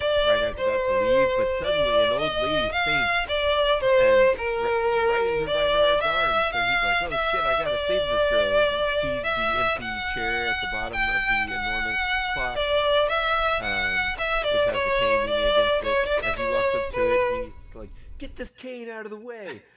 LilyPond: \new Staff \with { instrumentName = "violin" } { \time 4/4 \tempo 4 = 110 d''4 c''2 d''4 | dis''4 f''4 d''4 c''4 | ais'2 d''4 e''4 | f''4 e''4 d''2~ |
d''4 e''4 fis''2 | g''4 fis''2 d''4 | e''4 fis''4 e''8 d''8 cis''4 | d''4 cis''8 d''16 e''16 cis''4 b'4 | }